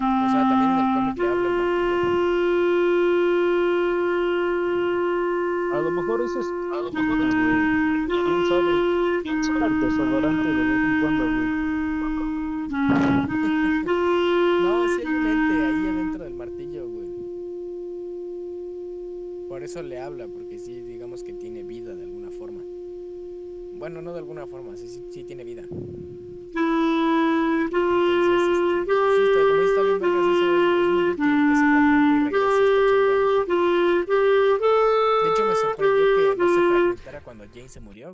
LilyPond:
\new Staff \with { instrumentName = "clarinet" } { \time 4/4 \tempo 4 = 52 c'4 f'2.~ | f'2 dis'4 f'4 | dis'2. cis'8 dis'8 | f'4 dis'4 f'2~ |
f'1~ | f'2. e'4 | f'4 g'4 f'4 d'4 | g'4 f'8 g'8 a'4 g'8 f'8 | }